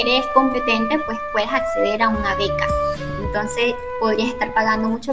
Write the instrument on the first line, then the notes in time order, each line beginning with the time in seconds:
flute
0.00 D5
1.48 E5
1.98 C#5
2.46 D5
2.98 C#5
3.21 B4